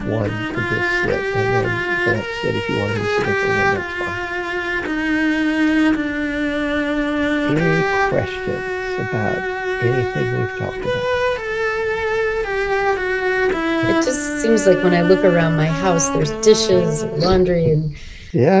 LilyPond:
\new Staff \with { instrumentName = "cello" } { \time 4/4 \tempo 4 = 111 d'8 dis'8 f'4 g'4 f'4 | ais'4. gis'8 g'4 f'4~ | f'4 dis'2 d'4~ | d'2 g'4 fis'4~ |
fis'1 | b'4 a'2 g'4 | fis'4 e'4 d'2~ | d'4 cis'4 a2 | }